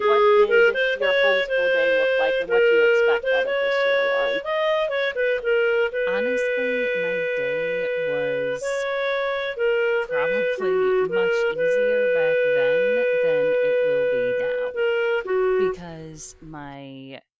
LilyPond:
\new Staff \with { instrumentName = "clarinet" } { \time 4/4 \tempo 4 = 122 gis'4 ais'8 c''8 cis''4 c''4~ | c''4 ais'4. c''8 cis''4~ | cis''4 dis''4 cis''8 b'8 ais'4 | b'1~ |
b'4. cis''2 ais'8~ | ais'8 b'4 fis'4 ais'4 b'8~ | b'1~ | b'2 ais'4 fis'4 | }